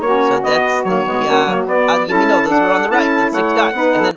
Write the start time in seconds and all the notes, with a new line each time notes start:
0.00 A#3 C#4 F#4 C#5
0.43 B3 D#5
0.84 F#3 A#3 C#5
1.06 G#3 B3
1.26 A#3 C#4
1.46 F#3 A#3
1.66 B3 D5
2.08 C#4 E4 A4 A5
2.47 D4 F#5
2.88 C#4 E4 A5
3.31 A3 C#5 F#5
3.72 B3 D#4 B4
3.94 A4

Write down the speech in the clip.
So that's the uh, Al Yemino. Those were on the right. That's six guys. And then